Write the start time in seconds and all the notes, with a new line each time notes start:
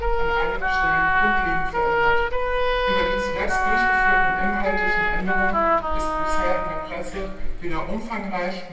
0.00 A#4
0.60 F#4
1.72 A#4
2.31 B4
3.47 F#4
4.64 G#4
5.26 F#4
5.52 E4
5.81 D#4